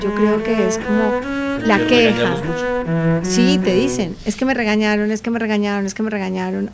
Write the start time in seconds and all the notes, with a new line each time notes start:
0.00 G#3
0.39 A3
0.84 B3
1.23 C#4
1.60 D#4
2.01 A#3
2.46 B3
2.85 E3
3.22 F#3
3.65 B2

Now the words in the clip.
Yo creo que es como, como la que queja. mucho. Sí, te dicen, es que me regañaron, es que me regañaron, es que me regañaron.